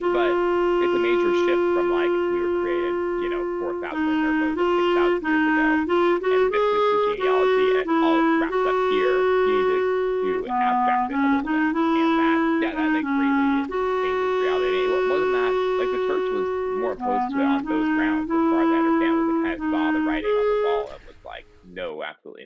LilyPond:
\new Staff \with { instrumentName = "clarinet" } { \time 4/4 \tempo 4 = 92 f'1~ | f'2 dis'4 f'4 | dis'4 f'8 fis'8 gis'4 fis'4 | e'4 fis'2. |
b4 cis'8 dis'8 e'4. dis'8 | cis'4 fis'2.~ | fis'2 b8 cis'8 dis'4 | e'2 dis'4 gis'4 | }